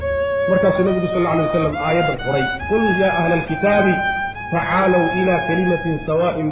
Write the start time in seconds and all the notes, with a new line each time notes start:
0.00 C#5
0.85 D#5
1.72 F5
2.18 F#5
2.59 G#5
3.47 G5
4.34 G#5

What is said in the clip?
markaasuu nabigu sal alla alay wasalam aayaddan qoray qul yaa ahla alkitaabi tacaalow ilaa kalimatin sawaaءin